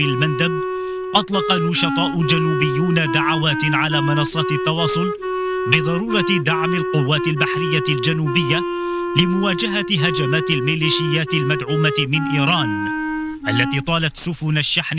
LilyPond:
\new Staff \with { instrumentName = "clarinet" } { \time 4/4 \tempo 4 = 139 fis'2. gis'4 | cis'4 fis'2 e'4 | dis'4 e'4 fis'4 gis'4 | fis'2 f'4 fis'4~ |
fis'8 f'8 fis'2 f'4~ | f'2. fis'4~ | fis'4 f'4 fis'4 gis'4 | cis'4 dis'2 cis'4 | }